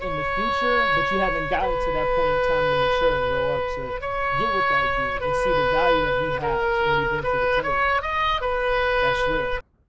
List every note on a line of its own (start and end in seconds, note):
0.00 1.60 C#5
1.61 4.01 B4
4.01 5.20 C#5
5.20 6.40 B4
6.42 7.22 A#4
7.23 7.63 B4
7.63 8.01 C#5
8.01 8.41 D#5
8.41 9.61 B4